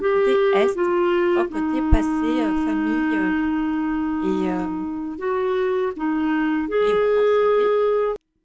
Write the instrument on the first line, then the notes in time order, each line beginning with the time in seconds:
clarinet
0.00 G4
0.74 F4
1.49 D#4
5.18 F#4
5.96 D#4
6.68 G#4